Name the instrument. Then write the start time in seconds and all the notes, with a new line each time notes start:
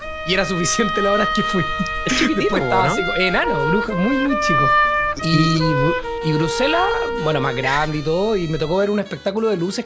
oboe
0.00 D#5
2.58 F5
3.42 A#4
3.89 C5
4.29 D5
5.18 D#5
5.59 B4
6.03 A#4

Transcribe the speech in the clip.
y era suficiente las horas que fui. Es Después estaba ¿no? así, enano, Brujas, muy, muy chico. Y, y Bruselas, bueno, más grande y todo, y me tocó ver un espectáculo de luces